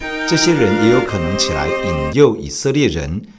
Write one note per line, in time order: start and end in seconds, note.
0.00 0.52 D#4
0.00 0.54 D#4
0.00 1.06 A#4
0.00 0.54 G5
0.52 1.05 D4
0.52 1.08 F4
0.52 1.07 F5
1.06 2.13 C4
1.06 2.13 G4
1.06 2.13 C5
1.06 2.13 D#5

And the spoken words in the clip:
这些人也有可能起来引诱以色列人